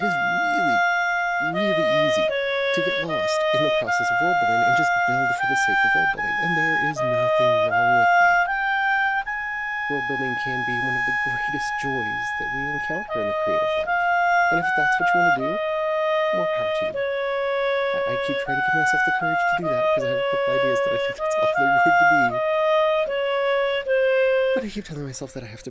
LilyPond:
\new Staff \with { instrumentName = "clarinet" } { \time 4/4 \tempo 4 = 78 f''2 dis''4 cis''4 | dis''4 f''2 g''4 | gis''4 dis''4 f''4 g''4 | gis''1~ |
gis''4 dis''4 f''4 fis''8 f''8 | dis''2 cis''2 | fis''4 f''8 dis''8 cis''4. dis''8 | f''4 dis''4 cis''4 c''4 | }